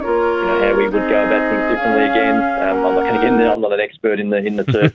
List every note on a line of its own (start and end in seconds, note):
0.00 0.92 A#3
0.00 0.88 F4
0.00 0.91 A#4
0.00 0.88 C#5
0.88 1.78 C4
0.88 1.76 D#4
0.88 2.68 G#4
0.88 1.76 D#5
1.76 2.66 C#4
1.76 3.11 C#4
1.76 2.64 F5
2.67 3.55 A#3
2.67 3.55 A#4
2.67 3.55 F#5
3.11 3.55 D#4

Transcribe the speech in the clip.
you know how we would go about things differently again. Um, I'm not going to get I'm not an expert in the in the turf